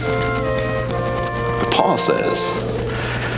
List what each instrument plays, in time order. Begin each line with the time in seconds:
0.00 tuba A3, trombone C4, horn C5, trumpet F5
0.42 trumpet D#5
0.88 tuba A#3, trombone F4, trumpet D5
1.32 horn A#4
1.74 tuba F3, trumpet C5
2.20 horn A4